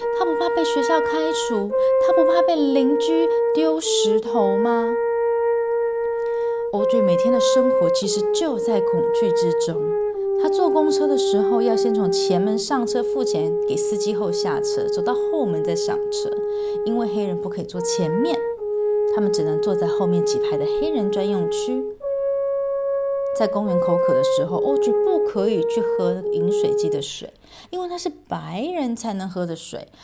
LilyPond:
\new Staff \with { instrumentName = "horn" } { \time 4/4 \tempo 4 = 71 ais'2 c''4 ais'4~ | ais'8 a'8 ais'2. | c''4. gis'8 ais'4. gis'8 | g'2. gis'4~ |
gis'1~ | gis'4 ais'4 gis'2~ | gis'2 cis''2 | c''4 gis'4 ais'4 gis'4 | }